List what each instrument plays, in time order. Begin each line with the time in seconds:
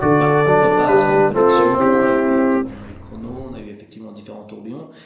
0.00 tuba D3, trombone F#4, horn A4, trumpet D5
0.45 tuba F#3, trombone D4
0.87 tuba G3, horn G4, trumpet B4
1.33 tuba A3, trombone C4, horn F4, trumpet A4
1.56 tuba A#3
1.76 tuba C4, horn E4, trumpet G4